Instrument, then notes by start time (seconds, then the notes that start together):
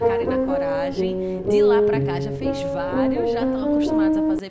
tuba
0.00 A#3
0.27 C4
0.47 C#4
0.95 F#3
1.46 G#3
1.93 C#3
2.43 C#4
2.92 C4
3.15 A#3
3.39 C4
3.62 D4
3.87 D#4